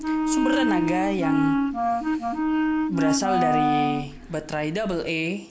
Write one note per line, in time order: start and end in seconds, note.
0.00 1.17 D#4
1.17 1.72 C#4
1.72 2.01 A#3
2.01 2.16 D#4
2.18 2.32 A#3
2.32 2.90 D#4
2.90 3.19 C#4
3.19 4.06 B3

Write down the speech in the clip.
sumber tenaga yang berasal dari baterai AA